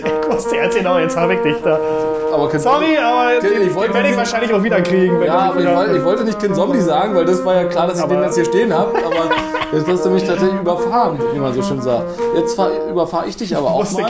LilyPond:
\new Staff \with { instrumentName = "bassoon" } { \time 4/4 \tempo 4 = 148 dis4 ais4 c'4 ais4 | dis2. dis'4~ | dis'4. g4 gis4 f8~ | f8 ais8 c'8 cis'4 c'4 gis8 |
g8 f4 c'4 f4.~ | f8 ais2 dis'4.~ | dis'8 dis4 g8. gis16 ais8 b8 ais8 | gis8 g8 gis8 f8 ais4 dis4 | }